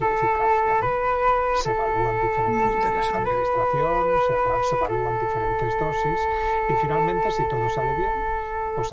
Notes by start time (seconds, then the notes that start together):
0.00 A4
0.81 B4
1.64 A4
3.24 B4
4.88 A4